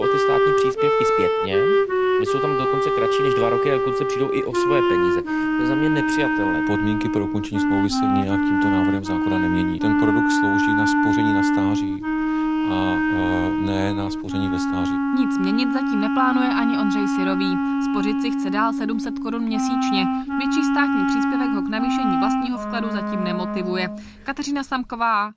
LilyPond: \new Staff \with { instrumentName = "clarinet" } { \time 4/4 \tempo 4 = 80 g'4 a'4 g'8 fis'8 g'4~ | g'2 f'4 dis'4~ | dis'2 d'8 c'8 d'4 | dis'4 d'2. |
dis'2. cis'4~ | cis'1~ | cis'2 c'4 cis'4~ | cis'4 c'4 gis2 | }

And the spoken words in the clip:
o ty státní příspěvky zpětně když jsou tam dokonce kratší než dva roky a dokonce přijdou i o svoje peníze. To je za mě nepřijatelné. Podmínky pro ukončení smlouvy se nijak tímto návrhem zákona nemění. Ten produkt slouží na spoření na stáří a ne na spoření ve stáří. Nic měnit zatím neplánuje ani Ondřej Syrový. Spořit si chce dál 700 korun měsíčně. Větší státní příspěvek ho k navýšení vlastního vkladu zatím nemotivuje. Kateřina Samková,